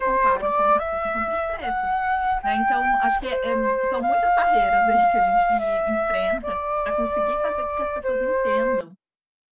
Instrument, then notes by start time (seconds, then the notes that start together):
flute
0.00 C5
0.41 D5
0.78 E5
1.61 F#5
2.42 G5
3.23 C5
4.01 F5
5.59 E5
6.42 D5
8.03 C5